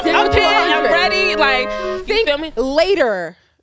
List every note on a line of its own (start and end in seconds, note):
0.00 0.98 C#3
0.00 1.72 G#4
0.00 1.48 C#5
0.00 0.99 F5
1.01 2.00 G#3
1.01 2.00 D#5
1.48 1.97 C5
1.78 2.03 F#4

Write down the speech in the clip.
I'm up here. I'm ready. Like, you Think feel me? Later.